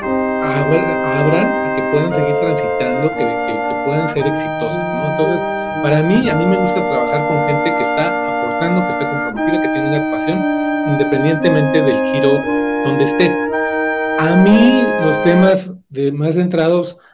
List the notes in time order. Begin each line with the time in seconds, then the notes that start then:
0.00 C4 D#4 G4 C5
2.10 A3 C5 F5
3.12 A#3 D4 A#4
4.18 D#3 D#4 G5
4.69 F3
5.19 G3
5.71 D#3
6.23 A#3 D4 F5
9.35 D#4 G5
10.36 D4
11.38 C4 C5 G#5
12.43 D4 F4 A#4
13.47 D#4 G5
14.48 G#3 C5 G#5
15.01 G5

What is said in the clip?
abran a que puedan seguir transitando, que, puedan ser exitosas, ¿no? Entonces, para mí, a mí me gusta trabajar con gente que está aportando, que está comprometida, que tiene una pasión, independientemente del giro donde esté. A mí, los temas de, más centrados